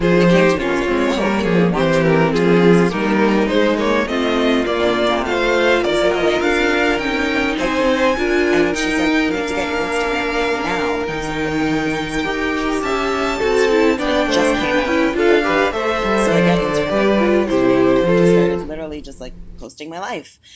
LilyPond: <<
  \new Staff \with { instrumentName = "violin" } { \time 4/4 \tempo 4 = 103 c''4 cis''2 c''8 ais'8 | gis'4 ais'4 c''8 cis''8 dis''4 | d''4 f''4 d''8 dis''8 f''4 | g''4 gis''2 g''4 |
f''2. g''4~ | g''2 a''2 | g''2 f''4 e''4 | d''2 c''2 | }
  \new Staff \with { instrumentName = "violin" } { \time 4/4 gis'8 g'8 f'4 ais'8 gis'8 g'4 | f'4 dis'2 f'4~ | f'4 c''4 ais'2~ | ais'4 c''4 ais'2~ |
ais'1~ | ais'2 e''4 a'4 | d''8 c''8 b'4 a'8 b'8 c''4~ | c''4 b'4 g'4 a'4 | }
  \new Staff \with { instrumentName = "viola" } { \time 4/4 f'8 dis'8 cis'8 c'8 ais4 c'4~ | c'4 ais4 gis8 ais8 c'4 | ais4 f'2. | dis'2 f'4 dis'4 |
d'2. dis'4~ | dis'4 g'2 fis'8 e'8 | d'4. e'8 f'8 g'8 a'4~ | a'4 g'8 f'8 e'4 f'4 | }
  \new Staff \with { instrumentName = "cello" } { \time 4/4 f4 ais8 gis8 g8 f8 e4 | f4 g4 gis4 a4 | ais4 a4 ais4 d'4 | cis'4 c'4 d'4 dis'4 |
ais2. dis4~ | dis4 dis'4 cis'4 c'4 | b8 a8 b8 cis'8 d'4 a8 g8 | f8 d8 g4 c4 f4 | }
>>